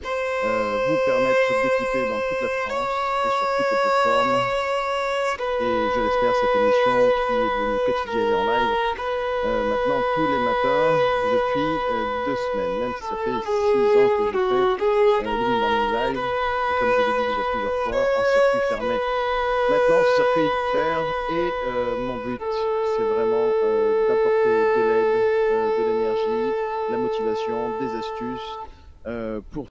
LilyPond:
\new Staff \with { instrumentName = "violin" } { \time 4/4 \tempo 4 = 67 c''2. cis''4~ | cis''2 b'2~ | b'4 ais'4 b'2~ | b'2~ b'8 a'8 gis'4 |
fis'8 gis'8 ais'4 b'2 | cis''4 b'2.~ | b'4 a'2.~ | a'1 | }